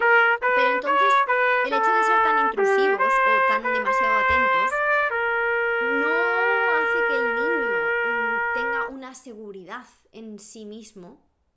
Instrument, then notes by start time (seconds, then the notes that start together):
trumpet
0.00 A#4
0.41 B4
0.85 C#5
1.27 B4
1.71 A4
2.57 G4
2.98 C5
3.63 B4
3.85 C5
4.70 D5
5.10 A#4